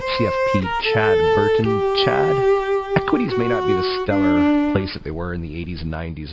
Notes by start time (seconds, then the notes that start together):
0.00 C5
0.62 A#4
0.84 A4
1.64 G4
3.29 F#4
4.07 D4